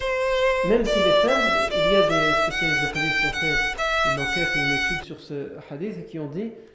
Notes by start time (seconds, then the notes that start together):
0.00 C5
0.86 D5
1.28 E5
1.70 D5
2.09 E5
2.50 F#5
2.94 G5
3.32 F#5
3.78 E5
4.17 F#5